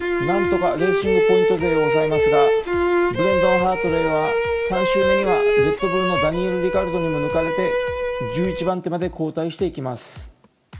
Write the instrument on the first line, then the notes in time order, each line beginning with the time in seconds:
violin
0.00 F4
0.78 G4
1.04 A4
1.59 A#4
2.10 A4
2.66 F4
3.14 C5
3.71 A#4
4.72 C5
5.24 G#4
5.78 C#5
6.32 B4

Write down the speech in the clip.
なんとかレーシングポイント勢を抑えますが ブレンドン・ハートレイは3周目にはレッドブルのダニエル・リカルドにも抜かれて 11番手まで後退していきます。